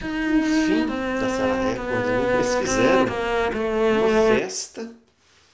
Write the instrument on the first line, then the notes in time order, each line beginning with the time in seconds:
cello
0.01 D#4
0.88 C4
1.76 B3
2.66 C4
3.07 A#3
3.53 A3